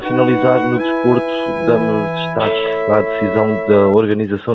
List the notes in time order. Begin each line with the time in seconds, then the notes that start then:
0.00 D#4 F#4 B4 F#5
0.76 E4 G#5
1.59 E3
2.39 A3 C#5 E5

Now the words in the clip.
finalizar, no desporto, damos destaque à decisão da Organização